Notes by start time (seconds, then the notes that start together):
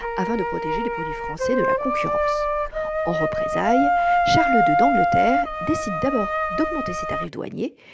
0.00 A#4
1.39 C5
1.77 D5
2.71 D#5
3.62 F5
5.44 D#5